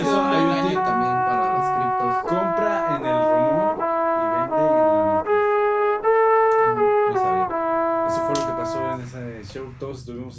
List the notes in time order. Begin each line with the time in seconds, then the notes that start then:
0.00 C#4
0.74 F#4
2.26 E4
3.01 D#4
3.79 E4
4.49 D#4
5.25 G#4
6.03 A4
6.76 G#4
7.14 F#4
7.49 E4